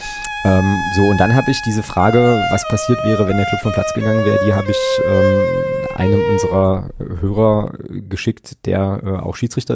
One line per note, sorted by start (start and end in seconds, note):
0.00 1.98 G#5
1.98 2.62 F5
2.62 3.29 D#5
3.29 3.62 F5
3.63 3.97 D#5
4.00 4.65 C#5
4.65 5.97 C5
5.97 6.64 A#4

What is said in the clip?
Ähm, so, und dann habe ich diese Frage, was passiert wäre, wenn der Club vom Platz gegangen wäre, die habe ich ähm, einem unserer Hörer geschickt, der äh, auch Schiedsrichter